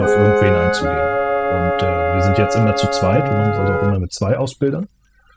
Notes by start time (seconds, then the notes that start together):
0.00 G#3 G#4 C5 F#5
0.79 C#4 C#5 F5
3.17 C#3
3.55 B4